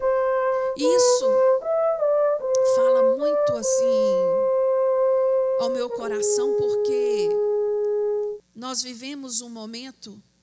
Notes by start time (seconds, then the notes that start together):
0.00 C5
0.81 B4
1.20 C5
1.61 E5
1.99 D5
2.40 C5
3.18 D5
3.61 C5
5.89 A#4
6.02 G#4